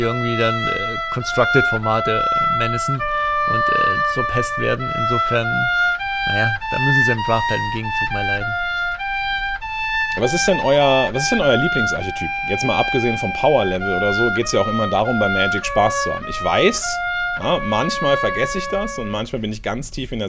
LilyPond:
\new Staff \with { instrumentName = "oboe" } { \time 4/4 \tempo 4 = 100 e''2 f''4 e''4~ | e''4 d''2. | e''4 f''4 g''4 a''4 | ais''4 a''8 g''8 f''4 g''4 |
a''4 g''8 a''16 ais''16 a''8 g''8 f''4 | g''2. f''4 | dis''4 f''4 cis''4 dis''4 | f''4 cis''2. | }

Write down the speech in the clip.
irgendwie dann äh, Constructed-Formate äh, menacen und äh, zur Pest werden. Insofern, naja, da müssen sie im Draft halt im Gegenzug mal leiden. Was ist denn euer, was ist denn euer Lieblingsarchetyp? Jetzt mal abgesehen vom Power-Level oder so, geht es ja auch immer darum, bei Magic Spaß zu haben. Ich weiß, ja, manchmal vergesse ich das und manchmal bin ich ganz tief in der